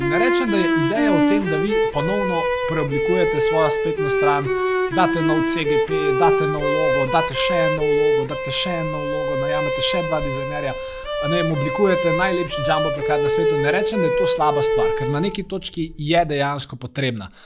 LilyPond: \new Staff \with { instrumentName = "violin" } { \time 4/4 \tempo 4 = 125 f'4 e'4 d'4 g'8 a'8 | b'2 a'2~ | a'16 g'4 fis'4 e'4. a'16~ | a'16 g'4. c''4 b'8 c''8.~ |
c''16 a'4 c''2~ c''8.~ | c''2. d''4 | c''2 d''4 a'4~ | a'4 b'4 a'2 | }